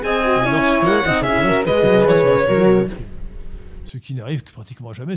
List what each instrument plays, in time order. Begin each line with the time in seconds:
0.00 cello C4, horn G#4, flute D#5, violin G#5
0.24 horn F#4
0.41 cello C#4, horn E4, flute C#5
0.82 cello A#3, violin F#5
1.06 cello C4, horn D#4, flute D#5
1.22 cello C#4, flute G#4, violin E5
1.28 horn E4
1.44 horn F#4, flute A#4
1.65 cello G#3, horn G#4, flute B4, violin D#5
1.83 cello F#3
2.05 cello E3, violin C#5
2.25 cello C#3
2.47 cello F#3, horn F#4, flute A#4